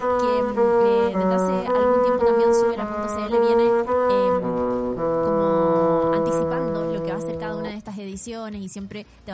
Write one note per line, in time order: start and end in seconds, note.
0.00 0.54 B3
0.55 1.10 A#3
1.12 1.65 F#3
1.65 2.18 B3
2.18 2.73 A#3
2.76 3.30 G#3
3.30 3.85 A#3
3.85 4.40 B3
4.40 4.95 B2
4.95 7.70 E3